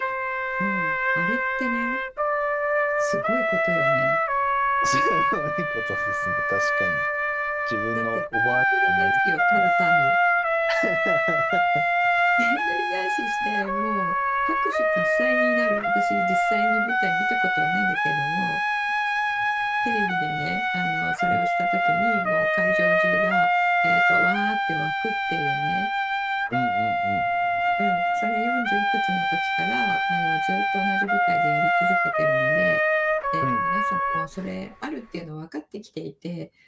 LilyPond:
\new Staff \with { instrumentName = "trumpet" } { \time 4/4 \tempo 4 = 56 c''2 d''4 e''4 | cis''4 d''2~ d''8. g''16~ | g''8. f''4 e''4 f''4 gis''16~ | gis''8. cis''4 dis''4 f''4 fis''16~ |
fis''8. gis''2 fis''4 f''16~ | f''8. dis''4 f''4 g''4~ g''16~ | g''8. f''2 g''4~ g''16~ | g''4 f''4 dis''4 cis''4 | }